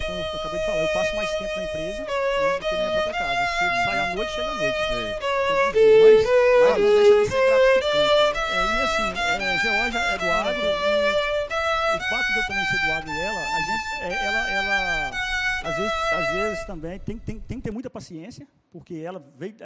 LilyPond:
\new Staff \with { instrumentName = "violin" } { \time 4/4 \tempo 4 = 115 dis''1 | cis''4 dis''4 f''2 | dis''2 cis''4 a'4 | b'4 gis'4 c''4 d''4 |
e''4. f''8 g''4 f''8 e''8 | d''2 e''4 fis''4 | g''4 a''2 g''4~ | g''4 fis''4 e''2 | }